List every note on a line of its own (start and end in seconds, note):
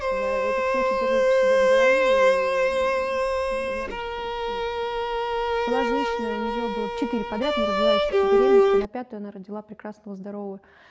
0.00 3.88 C5
3.90 7.41 A#4
7.41 8.11 D5
8.11 8.82 G4